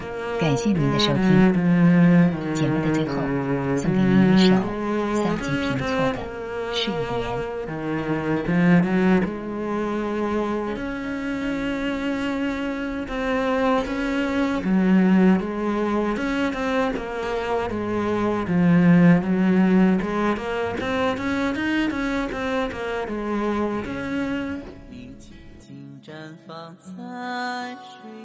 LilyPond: \new Staff \with { instrumentName = "cello" } { \time 4/4 \tempo 4 = 78 ais4 gis8 fis8 f4 dis4 | cis4 fis4 gis4 cis'8 c'8 | ais2 dis4 f8 fis8 | gis2 cis'2~ |
cis'4 c'4 cis'4 fis4 | gis4 cis'8 c'8 ais4 gis4 | f4 fis4 gis8 ais8 c'8 cis'8 | dis'8 cis'8 c'8 ais8 gis4 cis'4 | }